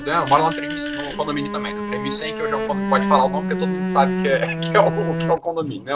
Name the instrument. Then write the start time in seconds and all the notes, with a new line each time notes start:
cello
0.00 D4
1.13 G#3
2.19 A3
2.70 G3
3.23 F#3
4.30 E3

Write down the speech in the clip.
Né? Eu moro lá no, 3000, no condomínio também, no 3100, que hoje é um condomínio, pode falar o nome, porque todo mundo sabe que é, que é, o, que é o condomínio, né?